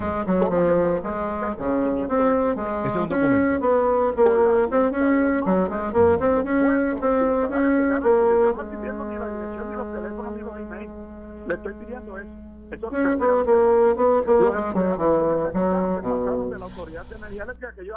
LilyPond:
\new Staff \with { instrumentName = "bassoon" } { \time 4/4 \tempo 4 = 116 gis8 fis8 f4 gis4 cis4 | c'4 gis4 cis'4 b4 | ais4 c'8 cis'4 fis8 gis8 ais8 | c'8 cis'4 c'4 cis'4 ais8~ |
ais8 gis2.~ gis8~ | gis1~ | gis4 cis'8 b8 ais4 b8 ais8 | gis8 fis8 e4 fis4 b,4 | }